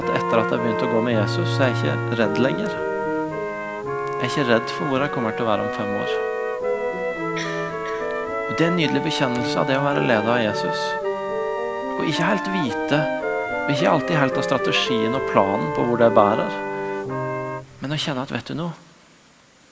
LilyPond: <<
  \new Staff \with { instrumentName = "trumpet" } { \time 4/4 \tempo 4 = 109 c''8 ais'8 c''4 ais'2~ | ais'2 c''4 cis''4~ | cis''2 dis''2 | e''4. d''8 cis''8 d''8 e''4 |
fis''2 g''4 a''4 | ais''2 a''4 g''4 | f''4 dis''4 d''4 c''4~ | c''4 b'2 c''4 | }
  \new Staff \with { instrumentName = "horn" } { \time 4/4 ais'4 a'4 f'2 | g'8 gis'8 ais'4 gis'2~ | gis'4 ais'4 b'2~ | b'4 a'8 gis'8 a'2~ |
a'2 ais'4 d''4~ | d''2 dis''8 f''8 ais'8 dis''8 | c''8 d''4 c''4 b'8 a'4~ | a'4 g'2. | }
  \new Staff \with { instrumentName = "trombone" } { \time 4/4 f'4 dis'4 cis'2 | dis'2. f'4~ | f'4 fis'2. | b4 e'2. |
d'2. a'4 | g'2 f'4 dis'4~ | dis'8 d'8 g'4 gis'8 g'16 f'16 e'4 | d'2. dis'4 | }
  \new Staff \with { instrumentName = "tuba" } { \time 4/4 f2 ais,2 | dis8 f8 g8 dis8 gis4 cis4~ | cis4 fis4 b4 a4 | gis8 fis8 e4 a8 b8 cis'4 |
d'4 d4 g4 fis4 | g8 a8 ais8 c'8 d'4 dis'8 c'8 | a8 b8 c'4 f8 g8 a8 g8 | fis8 d8 g2 c4 | }
>>